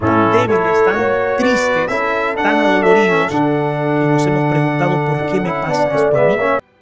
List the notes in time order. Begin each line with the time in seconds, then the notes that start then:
0.00 A2 C#4 E4 A4
0.46 A3 E4 A4 C#5
0.93 A#3 F#4 C#5
1.39 B3 B4 D5
1.87 C#4 E4 A4 E5
2.35 D4 F#5
2.82 A3 E5
3.07 C#4
3.30 D3 D4 F#5
5.20 D4
5.43 C#4 E4
5.66 B3 D4 D5
5.89 A3 C#4
6.13 G#3 B3 E5
6.37 A#3 C#4 C#5